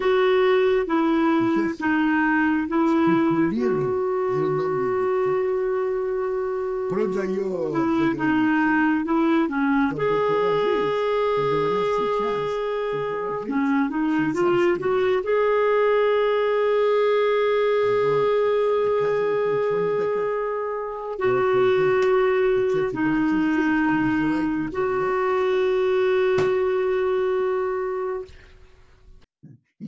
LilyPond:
\new Staff \with { instrumentName = "clarinet" } { \time 4/4 \tempo 4 = 68 fis'4 e'4 dis'4 e'4 | fis'1~ | fis'8. e'8 dis'4 e'8 cis'8 gis'8.~ | gis'2.~ gis'16 cis'8 dis'16~ |
dis'16 f'8 fis'8 gis'2~ gis'8.~ | gis'1 | fis'2 dis'2 | fis'1 | }